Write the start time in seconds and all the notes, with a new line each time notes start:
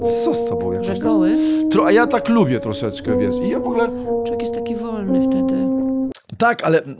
0.00 A#3
1.01 D#4
2.02 C#4
3.06 B3
4.04 A#3
5.07 C4